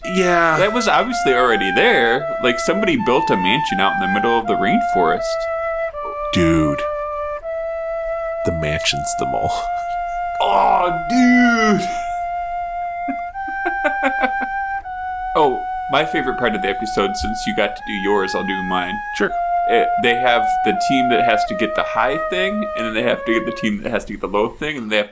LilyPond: \new Staff \with { instrumentName = "flute" } { \time 4/4 \tempo 4 = 81 e''4. f''8 g''4 e''4 | a''4 g''4 f''4 e''4 | d''2 e''2 | f''1~ |
f''2 g''2 | fis''1 | gis''2 f''4 fis''4 | f''4 dis''2 cis''4 | }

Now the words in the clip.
Yeah. That was obviously already there. Like somebody built a mansion out in the middle of the rainforest. Dude. The mansion's the mole. Oh, dude. oh, my favorite part of the episode, since you got to do yours, I'll do mine. Sure. It, they have the team that has to get the high thing, and then they have to get the team that has to get the low thing, and they have